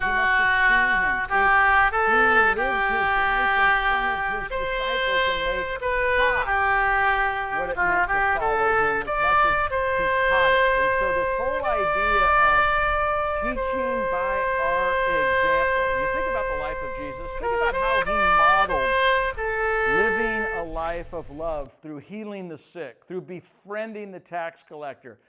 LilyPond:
\new Staff \with { instrumentName = "oboe" } { \time 4/4 \tempo 4 = 93 fis'2 g'4 a'4 | g'2. c''4~ | c''4 b'4 g'2 | f'8 g'8 a'4 d''4 c''4~ |
c''2 d''2~ | d''4 c''2.~ | c''2. ais'8 c''8 | d''4 c''4 a'2 | }